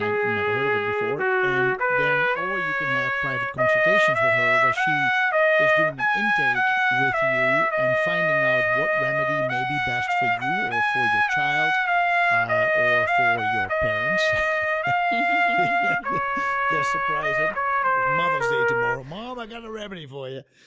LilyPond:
\new Staff \with { instrumentName = "trumpet" } { \time 4/4 \tempo 4 = 101 gis'2 fis'4 b'4 | cis''2 dis''4 e''4 | fis''4 dis''4 gis''4 fis''4 | e''4 dis''2. |
fis''4 f''8 fis''8 gis''4 fis''4 | f''4 dis''4 f''8 fis''8 dis''4~ | dis''4 f''2 cis''4~ | cis''4 dis''8 cis''8 c''4 ais'4 | }